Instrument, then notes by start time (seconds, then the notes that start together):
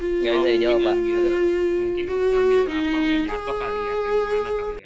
viola
0.00 F4
2.07 F#4
2.67 D#4
3.28 G#4